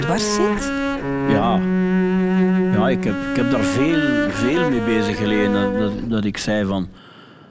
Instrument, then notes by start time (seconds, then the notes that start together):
cello
0.00 A#3
0.16 G#3
0.58 C#4
1.01 C#3
1.41 F#3
3.08 C#4
3.89 D4
4.32 C#4
4.53 B3
4.72 A#3
5.14 B3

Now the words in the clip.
dwars zit? Ja, ja, ik heb, ik heb daar veel, veel mee bezig geleden. Dat, dat, ik zei van...